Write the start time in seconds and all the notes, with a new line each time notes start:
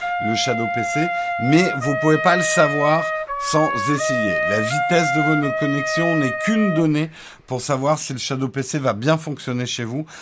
0.00 F5
1.80 D#5
3.27 C#5
3.97 D#5
4.70 F5
5.42 D#5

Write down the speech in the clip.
le Shadow PC. Mais vous pouvez pas le savoir sans essayer. La vitesse de vos connexions n'est qu'une donnée pour savoir si le Shadow PC va bien fonctionner chez vous.